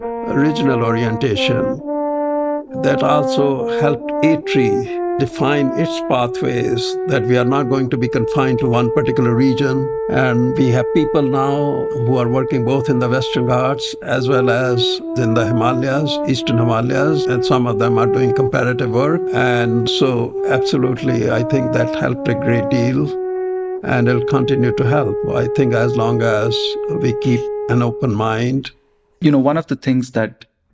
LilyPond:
\new Staff \with { instrumentName = "horn" } { \time 4/4 \tempo 4 = 68 ais4. c'8 d'4 c'4 | ais8 d'8 g'8 f'8 e'4 fis'4~ | fis'4 a'2.~ | a'1 |
g'8 fis'8 e'4 d'8 e'8 fis'4 | g'4 fis'2 g'8 fis'16 e'16 | dis'4 cis'4 fis'4 gis'4~ | gis'1 | }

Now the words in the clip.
regional orientation that also helped ATREE define its pathways, that we are not going to be confined to one particular region. And we have people now who are working both in the Western Ghats as well as in the Himalayas, Eastern Himalayas, and some of them are doing comparative work. And so, absolutely, I think that helped a great deal. and it'll continue to help. I think as long as we keep an open mind. You know, one of the things that,